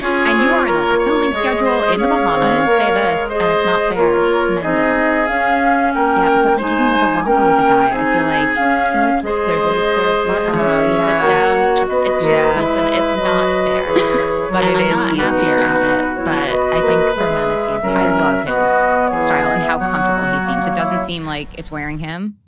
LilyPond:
<<
  \new Staff \with { instrumentName = "flute" } { \time 4/4 \tempo 4 = 91 cis''2 dis''4 f''4~ | f''4 dis''4 cis''4 dis''4 | f''4 g''4 gis''4 g''4 | gis''4 f''4 dis''2 |
e''4 fis''4 dis''4 e''4 | dis''4 cis''2 b'4~ | b'8 cis''8 dis''4 e''2 | dis''4 cis''8 dis''16 e''16 cis''2 | }
  \new Staff \with { instrumentName = "oboe" } { \time 4/4 gis'4 ais'8 cis''4 c''8 cis''4~ | cis''4 c''4 ais'4 gis'4~ | gis'4 ais'4 c''4 ais'4 | gis'2 c''2 |
cis''2 b'2~ | b'2 ais'4 fis'4~ | fis'4 b'2 ais'4 | fis'4 gis'4 fis'4. e'8 | }
  \new Staff \with { instrumentName = "clarinet" } { \time 4/4 f'2 gis'2 | ais'4 gis'4 f'4 dis'4 | cis'2 dis'4 cis'4 | dis'4 cis'4 gis'2~ |
gis'4 fis'2 e'4 | fis'4 gis'4 fis'8 e'8 dis'4~ | dis'8 e'8 fis'4 gis'4 cis'4 | b2. ais4 | }
  \new Staff \with { instrumentName = "bassoon" } { \time 4/4 cis'8 c'8 ais4 gis4 cis'8 c'8 | ais8 gis4. ais4 c'4 | cis'4 ais4 gis4 ais4 | c'4 cis'4 gis2 |
cis'4 ais4 b8 ais8 gis4 | fis4 e4 fis4 b,4~ | b,4 b8 ais8 gis4 fis4 | b4 e4 fis2 | }
>>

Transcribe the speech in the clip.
and you are in like a filming schedule in the Bahamas. I'm gonna say this, and it's not fair. Men don't. yeah, but like even with a romper with a guy, I feel like I feel like There's a, you, their yeah. buttons Oh, you yeah. zip down. Just it's just Yeah. listen. It's not fair. but and it I'm is not happy about it. But I think for men, it's easier. I love his style and how comfortable he seems. It doesn't seem like it's wearing him.